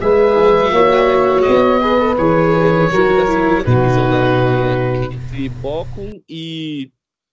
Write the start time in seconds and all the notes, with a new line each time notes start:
0.00 G#3 G#4 B4 E5
0.71 A#3 F#4 C#5
1.41 D#5
1.47 B3
1.80 G#4 B4
1.98 A4
2.17 E3 G#4 C#5
2.89 F#3 F#4 A#4
3.27 E4
3.64 B2 D#4 F#4 B4